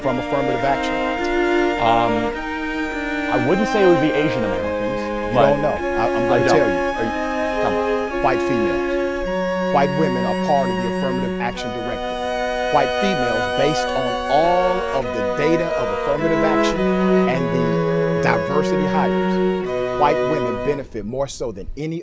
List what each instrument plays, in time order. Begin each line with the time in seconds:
0.00 cello A#3, viola D4, violin A#4 F5
0.60 cello C4, viola D#4
1.18 cello D4, viola F4
1.75 cello A#3, viola D4
2.33 viola D#4, cello D#4, violin G5
2.92 cello D4
3.48 cello C4, violin C5
4.05 cello A#3
4.61 cello G#3, violin G#5
5.77 cello C#4, viola F4, violin C#5
6.94 cello C4, viola D#4, violin D#5
7.52 viola G#4
8.07 cello C#4, viola F4, violin C#5
9.25 cello F#3, viola F#4, violin A#5
11.53 cello B3, violin D#5 F#5
13.86 violin C#5
14.46 cello A#3
15.02 cello B3, violin B4 D#5
15.60 cello A#3
16.19 cello G#3, viola E4, violin E5
16.75 cello F#3, viola F#4, violin D#5
17.29 cello E3, viola G#4, violin C#5
18.47 cello F#3, viola F#4, violin A#4
19.62 cello B2, violin B4 D#5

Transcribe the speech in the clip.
from affirmative action? Um, I wouldn't say it would be Asian Americans. You don't know. I, I'm I going to tell you. Are you. Tell me. White females. White women are part of the affirmative action directive. White females, based on all of the data of affirmative action and the diversity hires, white women benefit more so than any